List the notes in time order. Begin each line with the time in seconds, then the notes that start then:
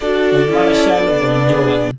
0.00 D4 F#4 A4 D5
0.47 C#4 E4
0.96 B3 D4
1.47 G#4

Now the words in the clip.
con Marshall o con Jovan.